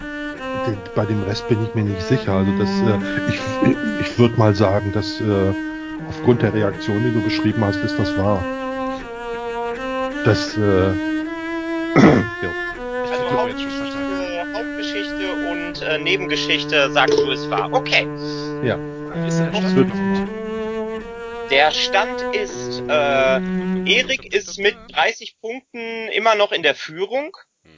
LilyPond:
\new Staff \with { instrumentName = "cello" } { \time 4/4 \tempo 4 = 80 d'8 c'8 ais4. a8 g4 | d'8 c'8 d'8 dis'2~ dis'8 | dis4 dis'4 d'4 c'4 | ais4 c'8 d'8 dis'4 e'4 |
f'4 b4 cis'4 d'4~ | d'4 d2.~ | d4. e8 fis8 g8 a4 | ais4 b4 b,4 fis4 | }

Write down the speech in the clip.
bei dem Rest bin ich mir nicht sicher. Also das, äh, ich, ich würde mal sagen, dass äh, aufgrund der Reaktion, die du beschrieben hast, ist das wahr. Das, äh, jo. Ich Also kenne jetzt schon ein paar Hauptgeschichte, Tage. Hauptgeschichte und äh, Nebengeschichte sagst du, es war. Okay. Wie ist denn der Stand überhaupt? Der Stand ist, äh, Erik ist mit 30 Punkten immer noch in der Führung.